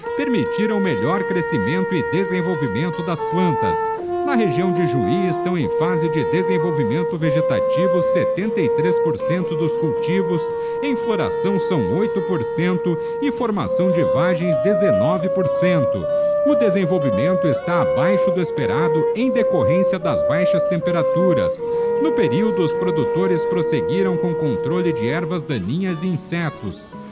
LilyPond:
\new Staff \with { instrumentName = "horn" } { \time 4/4 \tempo 4 = 75 ais'1 | a'4 f'2 ais'4~ | ais'4 c''4. ais'4 c''16 ais'16~ | ais'1~ |
ais'4 c''4 dis''4 cis''4 | d''4 cis''4 c''4 ais'4 | c''4 d''4 c''4 ais'4~ | ais'1 | }